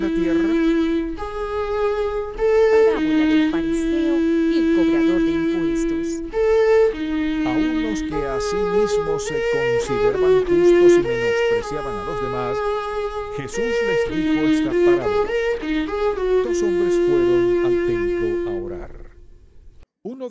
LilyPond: \new Staff \with { instrumentName = "viola" } { \time 4/4 \tempo 4 = 102 e'2 gis'2 | a'4 dis'4 e'2~ | e'2~ e'8. a'4 dis'16~ | dis'4.~ dis'16 gis'2 ais'16~ |
ais'8. gis'8 fis'8 f'4 ais'4 gis'16~ | gis'2. ais'4 | dis'4 f'8 gis'8 ais'8 dis'8 gis'8 fis'8 | f'1 | }